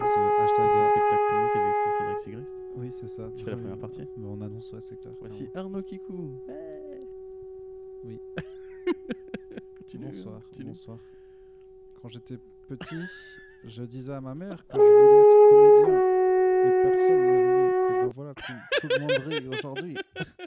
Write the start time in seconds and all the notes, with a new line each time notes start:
0.00 G#4
2.24 F#4
14.75 G#4
15.84 F#4